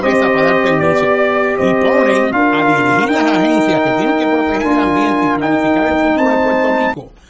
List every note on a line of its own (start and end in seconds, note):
0.00 0.79 C4
0.00 2.31 G4
0.00 0.77 C5
0.00 0.79 D#5
0.78 1.57 B3
0.78 1.55 D5
0.78 1.56 D5
1.56 2.33 C4
1.56 2.33 C5
1.56 2.32 D#5
2.31 3.09 D4
2.31 3.08 F4
2.31 6.16 A#4
2.31 3.07 F5
3.07 4.62 D#4
3.07 4.59 G5
4.59 5.39 D4
4.59 5.40 F4
4.59 5.36 G#5
5.39 6.16 D#4
5.39 6.94 D#4
5.39 6.17 G5
6.16 6.93 C4
6.16 6.93 C5
6.16 6.94 A5